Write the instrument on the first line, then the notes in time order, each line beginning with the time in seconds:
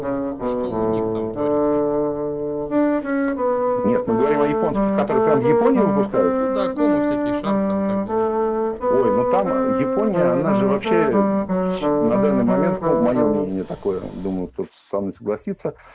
bassoon
0.00 C#3
0.38 B2
0.68 A2
1.34 D3
2.68 D4
3.02 C#4
3.36 B3
4.06 A3
4.73 G3
5.07 A3
5.41 A#3
5.73 G3
6.12 C4
6.75 D4
7.43 G3
8.07 A3
8.79 B3
9.44 C4
10.12 F3
10.44 G3
10.84 A3
11.11 G3
11.48 F#3
11.79 D3
12.12 G3
12.46 F#3
12.80 E3
13.13 D3